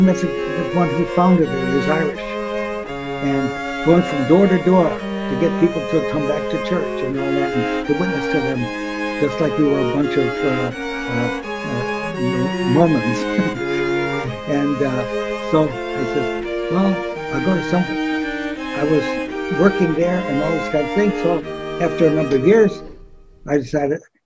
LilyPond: <<
  \new Staff \with { instrumentName = "violin" } { \time 4/4 \tempo 4 = 84 cis''2 fis''4 dis''4 | f''2. dis''4~ | dis''2 f''4 g''4 | gis''4 dis''4 f''4 fis''4 |
gis''4 ais''4 gis''8 fis''8 f''4 | dis''2 f''4 d''4 | g''2 gis''4 g''4 | f''2 dis''2 | }
  \new Staff \with { instrumentName = "violin" } { \time 4/4 gis'4 ais'8 c''8 cis''4 c''4 | cis''1 | c''2 gis'4 ais'4 | c''4. ais'8 gis'4 ais'8 b'8 |
cis''2 c''4 gis'8 ais'8 | c''2. ais'4~ | ais'2 c''4 g'4 | c''4 ais'8 gis'8 g'2 | }
  \new Staff \with { instrumentName = "viola" } { \time 4/4 f'2 ais'4 gis'4~ | gis'2 ais'2 | gis'4. fis'8 f'8 dis'8 cis'4 | dis'4 gis'8 fis'8 f'8 dis'8 cis'4 |
gis'4 fis'8 f'8 dis'4 f'8. g'16 | gis'2 f'2 | dis'1~ | dis'4 d'4 ais2 | }
  \new Staff \with { instrumentName = "cello" } { \time 4/4 cis'8 c'8 ais4 fis4 gis4 | cis4 cis'8 c'8 ais8 gis8 g4 | gis2 cis'8 c'8 ais4 | gis2 cis'8 c'8 ais4 |
gis4 fis4 gis4 cis4 | gis2 a4 ais4 | dis4 dis'8 d'8 c'4 ais4 | gis4 ais4 dis2 | }
>>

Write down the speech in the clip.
met the, the one who founded it. Was Irish, and going from door to door to get people to come back to church and all that, and to witness to them, just like we were a bunch of uh, uh, uh Mormons. and uh, so I says, well, I'll go to some. I was working there and all this kind of thing. So after a number of years, I decided